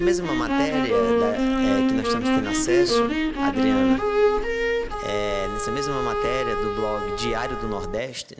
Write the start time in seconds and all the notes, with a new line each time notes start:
0.00 F4
0.24 D#4
0.46 C#4
0.70 C4
0.89 A#3
1.35 C4
2.02 A#3
2.21 C4
2.43 D#4
2.66 F4
2.88 A#3
3.09 D#4
3.35 C#4
3.53 C4
3.98 G#4
4.43 A#4
4.90 G#4